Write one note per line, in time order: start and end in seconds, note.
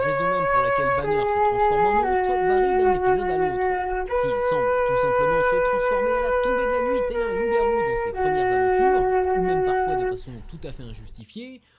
0.00 1.02 C#5
1.03 2.02 G#4
2.02 4.06 F#4
4.09 7.13 B4
7.13 8.13 A#4
8.13 10.16 F#4